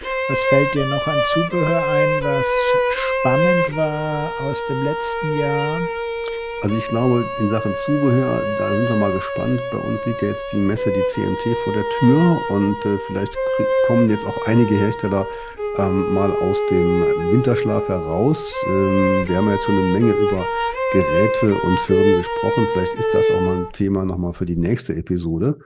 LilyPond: \new Staff \with { instrumentName = "violin" } { \time 4/4 \tempo 4 = 81 c''4 d''4 c''4 b'4 | c''4 ais'2.~ | ais'4 cis''2.~ | cis''2~ cis''8 b'8 ais'4~ |
ais'2 c''4 ais'4~ | ais'4 gis'2.~ | gis'4 c''4 ais'4 gis'8 ais'8 | c''4 ais'8 a'8 ais'4 a'4 | }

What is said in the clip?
Was fällt dir noch an Zubehör ein, was spannend war aus dem letzten Jahr? Also ich glaube, in Sachen Zubehör, da sind wir mal gespannt. Bei uns liegt ja jetzt die Messe, die CMT vor der Tür und äh, vielleicht kommen jetzt auch einige Hersteller ähm, mal aus dem Winterschlaf heraus. Ähm, wir haben ja jetzt schon eine Menge über Geräte und Firmen gesprochen. Vielleicht ist das auch mal ein Thema nochmal für die nächste Episode.